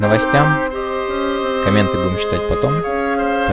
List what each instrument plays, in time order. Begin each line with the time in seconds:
0.00 bassoon C4, clarinet D#4, oboe G4, flute C5
0.70 clarinet G4, oboe C5, flute D#5
1.08 bassoon C#4
1.41 bassoon C4
2.10 bassoon G#3, clarinet G#4
2.82 bassoon C#4, oboe C#5, flute F5
3.17 oboe C5